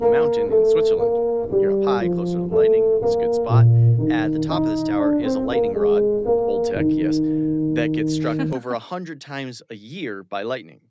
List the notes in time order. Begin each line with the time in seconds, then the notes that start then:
0.00 A#3
0.50 A3
0.98 A#3
1.51 G3
2.00 F3
2.51 A3
3.02 A#3
3.48 A#2
3.98 D#3
4.49 D#4
4.97 D4
5.23 C4
5.51 A#3
5.74 G#3
6.25 A#3
6.76 D#3